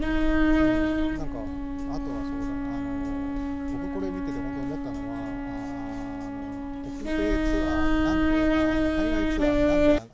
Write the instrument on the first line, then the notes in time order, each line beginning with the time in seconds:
viola
0.00 D#4
1.18 C#4
7.05 D#4
9.39 D4